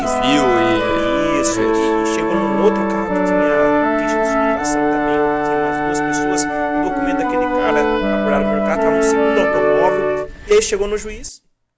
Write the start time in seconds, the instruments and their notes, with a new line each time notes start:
0.00 bassoon G#3, clarinet B3, oboe B4, flute E5
0.78 clarinet E4, flute D5
1.55 bassoon A3, oboe A4, flute C#5
2.30 bassoon G3
3.07 bassoon F#3, clarinet D4, flute D5
3.45 bassoon D3
3.81 bassoon A3, flute E5
4.21 clarinet C#4
4.57 bassoon D3, clarinet D4, flute F#5
6.47 bassoon D4
6.88 bassoon C#4
7.22 bassoon B3, oboe B4
7.63 bassoon A3
7.99 bassoon G3, flute E5
8.74 bassoon A3, clarinet C#4, oboe A4
9.15 flute D5
9.48 bassoon D3, clarinet F#4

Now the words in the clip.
De fio e. Isso. É. E, e, chegou num outro carro que tinha queixa de subtração também, onde tinha mais duas pessoas. O documento daquele cara abordado no mercado estava no segundo automóvel. E aí chegou no juiz.